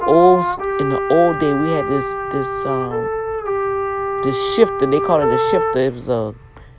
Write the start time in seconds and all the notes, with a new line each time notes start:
0.00 F4
0.59 G4
2.90 A4
3.45 G4
5.20 A4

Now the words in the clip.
old in the old day we had this this um this shifter they called it a shifter. It was a,